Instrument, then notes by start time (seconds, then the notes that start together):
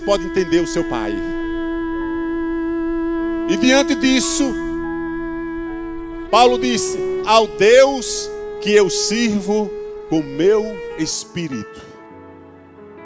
viola
0.00 E4
6.29 F#4
7.28 G#4
10.14 A#4